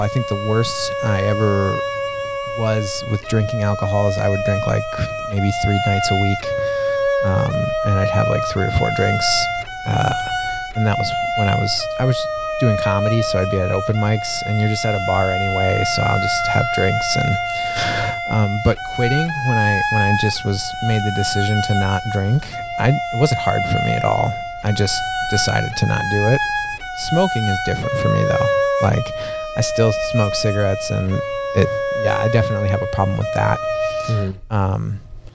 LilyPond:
\new Staff \with { instrumentName = "violin" } { \time 4/4 \tempo 4 = 56 cis''2. dis''4~ | dis''4 f''4 cis''4 dis''4 | f''4 fis''4 f''4 dis''4~ | dis''4 f''2.~ |
f''4. fis''8 gis''4 fis''4~ | fis''4 f''2 fis''4 | gis''4 fis''4 cis''4 dis''4~ | dis''4 cis''2 dis''4 | }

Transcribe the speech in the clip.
I think the worst I ever was with drinking alcohol is I would drink like maybe three nights a week, um, and I'd have like three or four drinks, uh, and that was when I was I was doing comedy, so I'd be at open mics, and you're just at a bar anyway, so I'll just have drinks and. Um, but quitting when I when I just was made the decision to not drink, I it wasn't hard for me at all. I just decided to not do it. Smoking is different for me though. Like I still smoke cigarettes, and it yeah, I definitely have a problem with that. Mhm. Um,